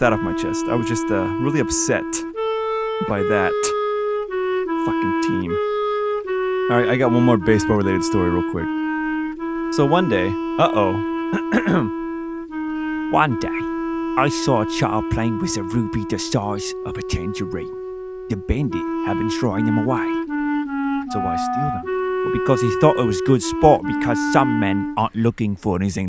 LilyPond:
\new Staff \with { instrumentName = "clarinet" } { \time 4/4 \tempo 4 = 77 e'2. a'4 | gis'4. fis'8 e'4 gis'4 | fis'4 e'8 dis'8 e'4 dis'4 | e'1 |
dis'4 e'2.~ | e'4 fis'2. | e'4 d'8 e'8 d'8 cis'8 b4 | fis'2 e'8 d'4. | }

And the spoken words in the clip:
that off my chest. I was just uh, really upset by that fucking team. All right, I got one more baseball related story real quick. So one day, uh oh, One day, I saw a child playing with a ruby the size of a tangerine. The bandit had been throwing them away. so why steal them? Well, because he thought it was good sport because some men aren't looking for anything